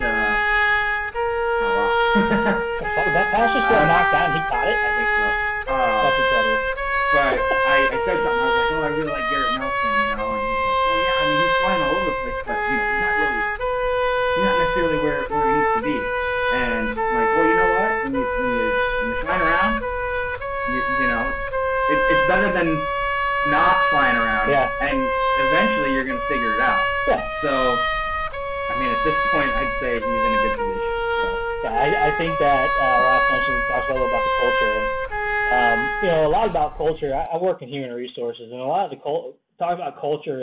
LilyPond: \new Staff \with { instrumentName = "oboe" } { \time 4/4 \tempo 4 = 53 gis'4 ais'4. gis'8 g'4 | gis'4 c''4 cis''8 c''8 ais'4 | dis''8 cis''8 c''2 gis'4 | b'4. a'8 b'4 a'4 |
b'4 cis''8 b'8 cis''4 c''4 | cis''2 c''4 cis''4 | dis''4 cis''4. c''8 ais'4 | gis'8 cis''4. c''4 gis'4 | }